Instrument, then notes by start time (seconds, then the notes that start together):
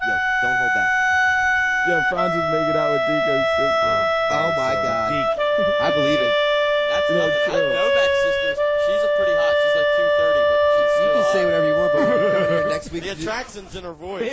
clarinet
0.00 F#5
2.15 E5
5.37 D5
7.52 C#5
8.56 D5